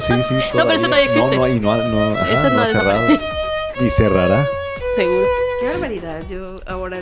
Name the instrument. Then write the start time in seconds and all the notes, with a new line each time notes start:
violin
0.00 D#5
0.52 C#5
1.63 D#5
2.13 E5
2.69 F#5
2.93 E5
3.19 D#5
3.74 C#5
4.80 B4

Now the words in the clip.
sí, sí. pero ese todavía existe. No, no, y no, no, ajá, Ese no ha cerrado. Ni cerrará. Seguro. Qué barbaridad. Yo ahora